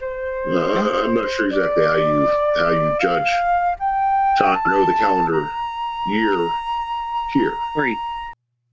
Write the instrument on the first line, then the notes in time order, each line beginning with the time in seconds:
flute
0.00 C5
1.50 D5
2.99 F5
3.79 G5
4.53 A5
5.31 A#5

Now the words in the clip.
Uh, I'm not sure exactly how you how you judge time. Know the calendar year here. Three.